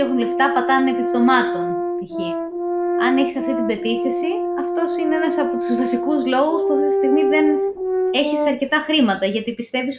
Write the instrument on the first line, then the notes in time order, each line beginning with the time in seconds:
horn
0.00 F4
2.09 E4
2.50 F4
3.33 E4
3.76 F4
6.47 G4
7.75 F#4
8.17 D4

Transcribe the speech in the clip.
έχουν λεφτά πατάνε επιπτωμάτων, π.χ. Αν έχεις αυτή την πεποίθηση, αυτός είναι ένας από τους βασικούς λόγους που αυτή τη στιγμή δεν έχεις αρκετά χρήματα, γιατί πιστεύεις